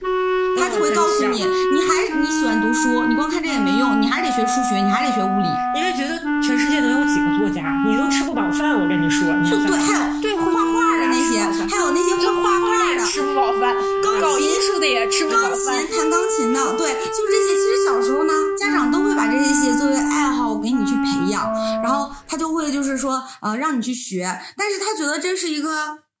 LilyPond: \new Staff \with { instrumentName = "clarinet" } { \time 4/4 \tempo 4 = 87 fis'4 gis'4 fis'4 dis'4~ | dis'4 cis'4 b2~ | b4 d'2 cis'4 | d'2. e'4~ |
e'4 f'2 g'4~ | g'2. a'4~ | a'4 g'2 d'4~ | d'2 cis'4 a4 | }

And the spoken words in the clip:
他就会告诉你，你还你喜欢读书，你光看这也没用，你还是得学数学，你还得学物理。因为觉得全世界能有几个作家，你都吃不饱饭。我跟你说，对，还有 对画画的那些，还有那些 会画画的吃不饱饭，搞艺术的也吃不饱饭。钢琴弹钢琴的，对，就是这些。其实小时候呢，家长都会把这些作为爱好给你去培养，然后他就会就是说呃让你去学，但是他觉得这是一个